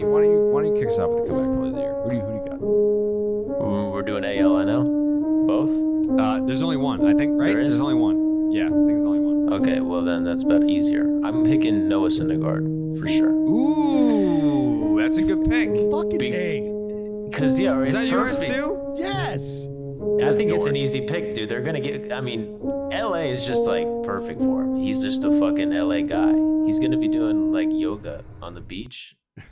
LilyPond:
\new Staff \with { instrumentName = "tuba" } { \time 4/4 \tempo 4 = 69 gis4 ais8 c'8 cis'4 gis4 | cis'4 d'4 dis'4 c'4 | d'4 dis'4 d'4 c'4 | d'4 dis'4 dis4 dis'4 |
d'4 dis'4 gis2 | c'4 cis'4 cis4 gis4~ | gis2 cis'4 ais4 | c'4 d'4 dis'2 | }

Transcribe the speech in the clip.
you why don't you why don't you kick us off with the comeback player of the year? Who do you who do you got? Ooh, We're doing ALNO, both. Uh, there's only one, I think, right? There is? There's only one. Yeah, I think there's only one. Okay, well then that's about easier. I'm picking Noah Syndergaard for sure. Ooh, that's a good pick. Fucking Big- a. Because yeah, Is that yours perfect. too? Yes. I think it's an dork. easy pick, dude. They're gonna get. I mean, LA is just like perfect for him. He's just a fucking LA guy. He's gonna be doing like yoga on the beach